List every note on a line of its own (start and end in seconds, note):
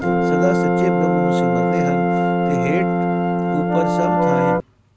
0.00 4.60 F3
0.00 3.67 C4
0.00 4.16 A4
0.00 4.60 F5
3.67 4.60 D4
4.16 4.60 B4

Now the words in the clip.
ਸਦਾ ਸੱਚੇ ਪ੍ਰਭੂ ਨੂੰ ਸਿਮਰਦੇ ਹਨ ਤੇ ਹੇਠ ਉੱਪਰ ਸਭ ਥਾਈਂ